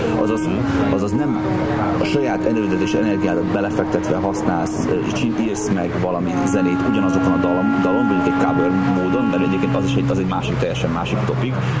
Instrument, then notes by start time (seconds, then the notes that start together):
clarinet
0.00 D#4
0.52 C#4
1.03 D#4
6.29 C#4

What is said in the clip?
azaz, azaz nem a saját erődet és energiádat belefektetve használsz, írsz meg valami zenét ugyanazokon a dalon, dalon mondjuk egy cover módon, mert egyébként az is egy, az egy másik, teljesen másik topik,